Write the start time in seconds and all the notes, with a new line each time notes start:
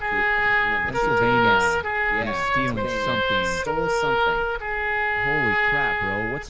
0.00 G#4
0.93 A#4
1.83 G#4
2.25 C#5
2.76 C5
3.65 A#4
4.60 G#4